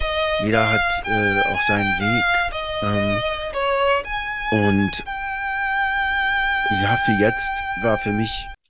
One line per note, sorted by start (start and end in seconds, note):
0.00 0.47 D#5
0.51 1.02 F5
1.04 1.54 G5
1.54 1.77 G#5
1.77 2.00 G5
2.00 2.50 F5
2.51 3.52 D#5
3.53 4.03 C#5
4.04 5.05 G#5
5.05 8.55 G5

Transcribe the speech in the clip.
jeder hat äh, auch seinen Weg. Ähm, und ja, für jetzt war für mich